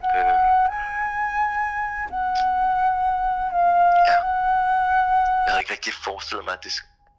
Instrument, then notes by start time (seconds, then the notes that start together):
flute
0.00 F#5
0.67 G#5
2.10 F#5
3.51 F5
4.20 F#5